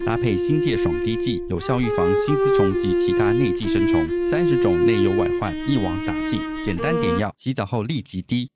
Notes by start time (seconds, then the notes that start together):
0.00 F4
1.58 G4
1.82 G#4
2.27 G4
2.70 F4
3.64 E4
4.08 F4
5.42 D#4
6.78 A#3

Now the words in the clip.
搭配新界爽滴剂，有效预防新丝虫及其他内寄生虫。三十种内忧外患一网打尽，简单点药，洗澡后立即滴。